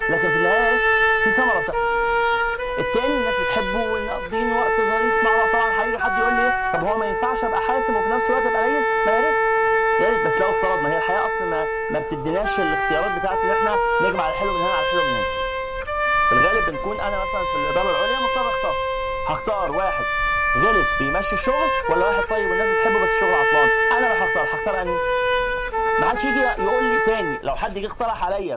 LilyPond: \new Staff \with { instrumentName = "oboe" } { \time 4/4 \tempo 4 = 70 a'2 ais'4 b'4~ | b'4 a'2 fis'4 | a'1~ | a'2~ a'8 g'4 a'8 |
ais'8 c''2 d''4 c''8~ | c''2. d''4~ | d''4 c''8 ais'8 a'2~ | a'4 b'4 a'8 gis'8 a'4 | }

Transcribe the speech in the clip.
لكن في النهاية إيه؟ في ثمرة بتحصل. التاني الناس بتحبه ونقضين وقت ظريف مع بعض. طبعا هيجي حد يقول لي إيه طب هو ما ينفعش أبقى حاسم وفي نفس الوقت أبقى لين؟ ما يا ريت. يا ريت بس لو افترضنا هي الحياة أصلا ما ما بتديناش الاختيارات بتاعت إن إحنا نجمع الحلو من هنا على الحلو من هنا. في الغالب بنكون أنا مثلا في الإدارة العليا مضطر أختار. هختار واحد غلس بيمشي الشغل ولا واحد طيب والناس بتحبه بس الشغل عطلان؟ أنا لو هختار هختار أنهي؟ ما حدش يجي يقول لي تاني. لو حد جه اقترح عليا